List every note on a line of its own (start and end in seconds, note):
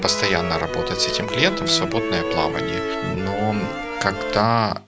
0.00 0.33 G#3
0.00 0.63 G#4
0.00 0.33 B4
0.00 0.62 E5
0.33 0.63 A#3
0.33 0.65 C#5
0.62 0.94 B3
0.62 1.29 F#4
0.62 1.90 B4
0.62 1.25 D#5
0.98 1.27 A3
1.27 1.59 G#3
1.27 3.17 E4
1.27 1.90 E5
1.61 1.92 E3
1.90 2.21 A3
1.90 3.80 A4
1.90 2.52 C#5
2.21 2.50 B3
2.50 3.13 C#4
2.50 3.15 E5
3.17 4.42 D4
3.17 3.48 D4
3.17 4.42 F5
3.48 3.79 C4
3.79 4.10 A#3
3.79 4.13 A#4
4.10 4.42 A3
4.10 4.42 C5